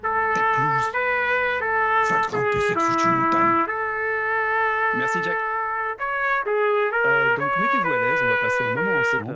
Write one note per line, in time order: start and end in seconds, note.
0.03 0.93 A4
0.93 1.60 B4
1.60 2.30 A4
2.32 2.75 G#4
2.75 3.67 E4
3.67 5.97 A4
5.98 6.44 C#5
6.46 6.91 G#4
6.91 7.37 A#4
7.39 7.84 C#5
7.84 8.75 B4
8.75 9.22 A#4